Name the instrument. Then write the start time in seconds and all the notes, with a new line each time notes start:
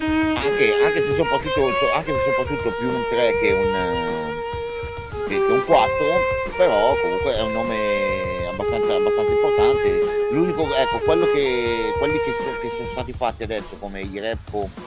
violin
0.00 D#4
0.41 G#4
1.21 A#4
1.44 C5
1.60 C#5
2.06 C5
2.45 A#4
5.10 G#4
5.32 G4
5.67 C5
6.51 A#4
7.37 C5
8.59 G#4
10.62 A#4
11.01 G#4
11.44 A#4